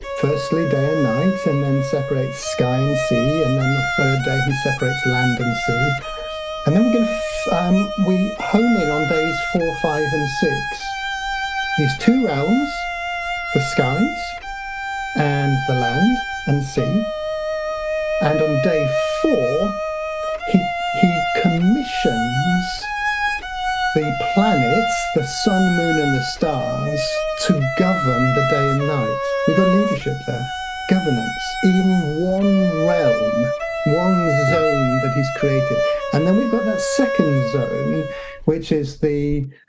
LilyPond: \new Staff \with { instrumentName = "violin" } { \time 4/4 \tempo 4 = 50 cis''2 dis''4 f''8 fis''16 gis''16 | fis''8 f''8 dis''2 f''4 | gis''4 g''4 f''2 | g''2 dis''2~ |
dis''4 f''4 fis''4 gis''8 fis''8 | f''4 fis''4 dis''4 e''4 | cis''4 fis''2 d''4 | e''4. d''8 cis''2 | }